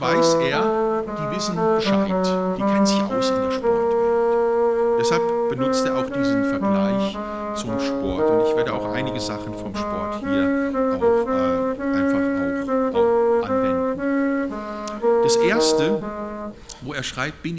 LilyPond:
\new Staff \with { instrumentName = "bassoon" } { \time 4/4 \tempo 4 = 116 e4 a4 gis4 a8 g8 | fis4 g4 c'4 ais4~ | ais2~ ais8. c'4 cis'16~ | cis'8. g4 gis4 cis4 dis16~ |
dis8. gis,2 gis4 cis'16~ | cis'8. c'8 ais8 c'4 cis'4~ cis'16~ | cis'8 c'8 ais4 c'4 cis'4 | gis4 ais4 dis4 gis4 | }